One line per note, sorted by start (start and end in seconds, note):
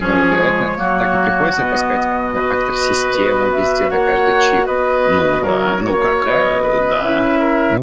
0.00 0.79 F3
0.00 0.37 C#4
0.00 0.77 G#4
0.00 1.56 C#5
0.38 0.77 G#3
0.77 1.56 F#3
0.77 1.55 A#3
0.77 2.34 F#4
1.56 3.11 B2
1.56 2.32 B3
1.56 3.50 D#5
2.32 6.99 F#4
2.32 3.90 B4
3.11 3.89 B3
3.52 3.89 E5
3.89 4.67 A#3
3.89 4.65 C#5
3.89 4.66 F#5
4.65 5.45 B3
4.65 5.42 B4
4.65 5.44 D#5
5.42 5.84 F#3
5.42 5.81 A#4
5.42 6.22 C#5
5.85 6.24 A#3
5.85 6.62 C#5
6.25 7.01 B3
6.25 7.01 D#5
6.62 7.39 B4
7.01 7.78 C#4
7.01 7.78 E4
7.01 7.78 E5
7.39 7.78 A#4